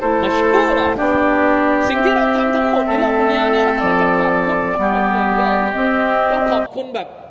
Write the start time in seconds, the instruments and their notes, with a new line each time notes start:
0.00 bassoon A3, clarinet E4, oboe A4, flute C5
0.95 bassoon B3, clarinet D4, oboe G4, flute D5
1.92 bassoon C4, clarinet C4, flute E5
2.86 bassoon A3, oboe A4
3.79 bassoon F3, flute D5
4.76 bassoon G3, clarinet B3, oboe G4
5.71 clarinet C4, bassoon C4, flute D#5